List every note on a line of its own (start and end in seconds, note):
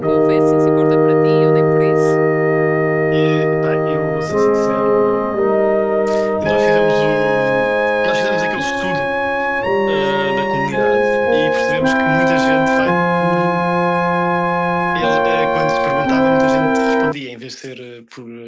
0.00 4.29 D#3
0.00 4.29 A#3
0.00 4.28 G4
0.00 6.44 D#5
4.28 5.32 G#3
4.28 5.37 C4
4.28 5.35 G#4
5.32 6.39 G3
5.32 8.58 D#4
5.32 6.42 A#4
6.44 8.56 G#3
6.44 8.58 C5
6.44 9.62 G#5
8.56 9.63 C#4
8.56 11.79 F4
8.56 10.71 C#5
9.62 10.72 G3
9.62 10.70 A#5
10.71 11.25 G#3
10.71 15.00 C5
10.71 11.78 G#5
11.25 11.78 A#3
11.79 12.85 C4
11.79 12.85 E4
11.79 12.86 G5
12.85 15.00 F3
12.85 16.06 F4
12.85 15.00 G#5
15.00 16.04 A#3
15.00 16.07 C#5
15.00 17.12 G5
16.04 17.11 C4
16.04 17.12 E4
16.04 16.61 C5
16.61 17.12 A#4